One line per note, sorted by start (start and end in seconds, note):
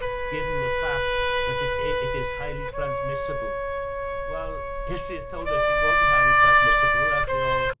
0.00 2.72 B4
2.72 5.45 C#5
5.45 7.26 D5
7.27 7.73 C5